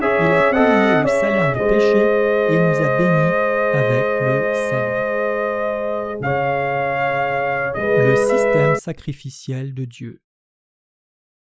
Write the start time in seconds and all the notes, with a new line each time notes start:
0.00 C#4 G#4 C#5 E5
0.50 C4 A4 D#5 F#5
1.02 C#4 G#4 C#5 E5
1.54 G#3 C5 D#5
6.20 C#3 C#5 F5
7.73 G#3 B4 D#5
8.28 E5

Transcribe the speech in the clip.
il a payé le salaire du péché et nous a bénis avec le salut. Le système sacrificiel de Dieu.